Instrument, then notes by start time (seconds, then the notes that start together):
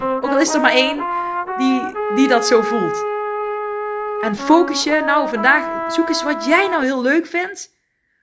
trombone
0.00 C4
0.22 C#4
0.49 D#4
0.98 F4
1.46 F#4
1.94 G#4
4.37 C#4
4.90 D#4
5.35 E4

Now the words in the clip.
ook al is er maar één, die, die dat zo voelt. En focus je nou vandaag, zoek eens wat jij nou heel leuk vindt.